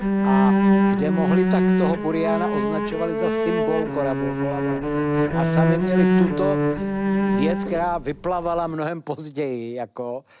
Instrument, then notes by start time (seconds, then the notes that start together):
cello
0.00 G3
0.96 F#3
1.95 G#3
2.91 A3
3.86 C#3
4.82 D3
5.31 E3
5.79 F#3
6.29 D3
6.76 G3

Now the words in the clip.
a kde mohli, tak toho Buriana označovali za symbol kolaborace. A sami měli tuto věc, která vyplavala mnohem později jako